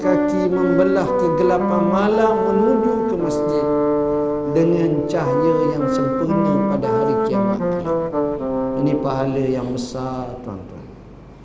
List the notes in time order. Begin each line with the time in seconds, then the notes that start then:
0.00 D4
0.49 C#4
1.04 B3
1.57 G3
2.09 A3
3.17 D3
5.22 B3
5.78 C4
6.26 G3
6.81 A3
7.30 G3
7.58 F3
7.82 E3
8.11 D3
8.37 C3